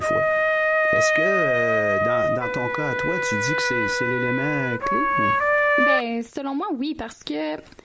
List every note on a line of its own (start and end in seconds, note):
0.00 2.40 D#5
2.40 4.80 B4
4.81 5.40 C#5
5.40 6.00 D5